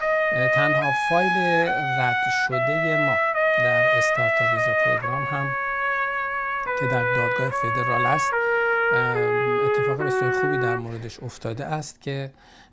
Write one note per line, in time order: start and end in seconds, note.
0.00 0.81 D#5
0.81 1.65 G#5
1.66 2.49 F#5
2.51 3.34 E5
3.34 4.16 D#5
4.16 4.56 E5
4.56 4.98 D#5
5.02 6.66 C#5
6.66 7.49 B4
7.50 8.32 C#5
8.32 9.14 A#4
9.14 9.98 G#4
9.99 10.83 F#4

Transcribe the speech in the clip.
تنها فایل رد شده ما در startup visa program هم که در دادگاه فدرال است اتفاق بسیار خوبی در موردش افتاده است که